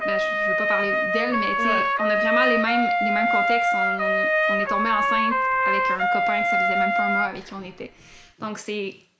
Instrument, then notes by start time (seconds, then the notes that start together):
trumpet
0.00 D#5
1.31 C#5
1.98 D#5
2.66 F5
3.98 D#5
4.65 C#5
5.30 C5
5.98 F5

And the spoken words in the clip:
Ben, je, je veux pas parler d'elle, mais tu sais, Ouais. on a vraiment les mêmes, les mêmes contextes. On, on est tombé enceinte avec un copain que ça faisait même pas un mois avec qui on était. Donc c'est